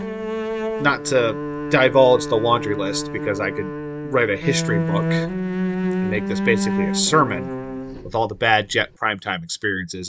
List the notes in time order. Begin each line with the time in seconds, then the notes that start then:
0.00 A3
0.92 D3
4.41 E3
5.27 F#3
6.17 G3
7.06 C3